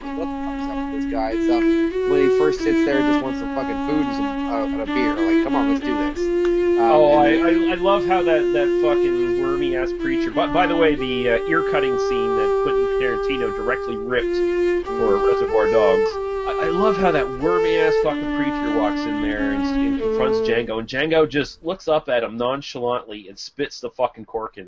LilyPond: \new Staff \with { instrumentName = "viola" } { \time 4/4 \tempo 4 = 93 cis'2 e'4 fis'4 | e'8 d'8 cis'2~ cis'8 d'8 | e'8 cis'8 d'8 f'4. e'4 | f'2.~ f'8 e'8 |
d'4 g'2.~ | g'2 f'4 g'4 | a'4 g'2 a'4 | d'2 cis'4 a4 | }